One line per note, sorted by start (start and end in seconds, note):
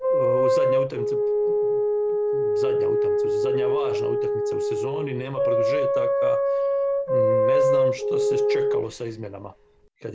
0.00 0.88 C5
0.93 5.33 G#4
5.33 7.07 C#5
7.07 7.95 C5
7.98 8.86 G#4